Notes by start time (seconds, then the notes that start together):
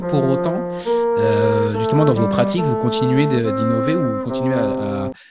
0.00 F3
0.83 A#3
1.72 A3
2.14 G3
2.56 A3
3.42 C4
4.27 C3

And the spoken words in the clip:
pour autant, euh, justement, dans vos pratiques, vous continuez d'innover ou vous continuez à,